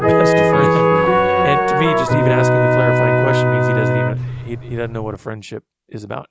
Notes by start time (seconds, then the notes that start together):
0.00 E3 G#4 B4 D#5
0.52 C#5
1.05 F#3 F#4
1.54 A#4
1.83 E4
2.07 B2 D#4 F#4 B4